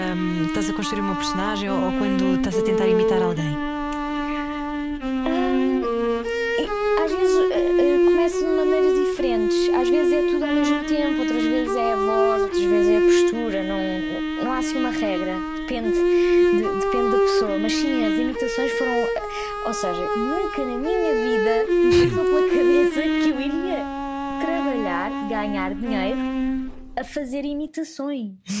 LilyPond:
\new Staff \with { instrumentName = "viola" } { \time 4/4 \tempo 4 = 72 dis'4 d'4 c'4 a4 | d'2 c'4 ais8 ais'8 | gis'8 fis'8 f'4 fis'4 f'4~ | f'8 d'8 dis'4 g'4 f'4 |
dis'2. f'4 | g'4 dis'4 ais'4 gis'4~ | gis'4 a'4 f'8 fis'8 f'8 dis'8 | cis'2. c'4 | }